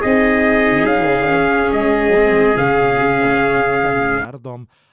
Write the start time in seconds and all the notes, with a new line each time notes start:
0.00 C4 D#4 G#4 D#5
0.84 C#4 F5
1.28 C#4
1.72 G#3 D#5
2.14 C4
2.56 C#3 C#4 F5